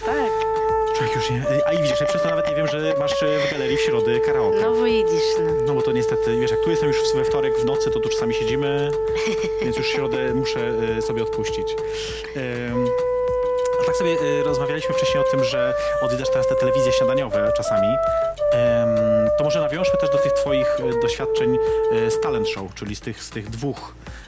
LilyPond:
\new Staff \with { instrumentName = "horn" } { \time 4/4 \tempo 4 = 85 a'2 d''2 | cis''4 a'2.~ | a'1~ | a'1~ |
a'2 b'2~ | b'4 c''4 d''4 c''4~ | c''8 d''8 e''4 d''2 | cis''4 d''8 ais'8 a'2 | }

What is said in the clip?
tak. Człowiek już nie... A i widzisz, ja przez to nawet nie wiem, że masz y, w galerii w środę karaoke. No widzisz, no. No bo to niestety, wiesz, jak tu jestem już we wtorek w nocy, to tu czasami siedzimy, więc już w środę muszę y, sobie odpuścić. A tak sobie y, rozmawialiśmy wcześniej o tym, że odwiedzasz teraz te telewizje śniadaniowe czasami. Ym, to może nawiążmy też do tych twoich doświadczeń y, z talent show, czyli z tych, z tych dwóch